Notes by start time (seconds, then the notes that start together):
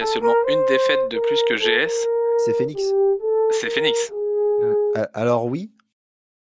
0.00 A4
0.21 A#4
0.43 C5
1.12 A#4
1.60 A4
1.81 A#4
2.74 G4
3.19 A4
3.63 A#4
4.09 G#4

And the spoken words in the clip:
a seulement une défaite de plus que GS. C'est Phoenix. C'est Phoenix. Alors oui,